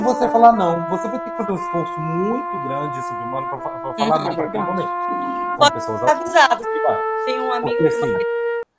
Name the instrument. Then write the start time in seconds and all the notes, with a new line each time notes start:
trombone
0.00 D4
0.52 E4
1.54 F4
3.57 E4
4.57 F4
5.60 E4
6.62 A4
7.65 A#4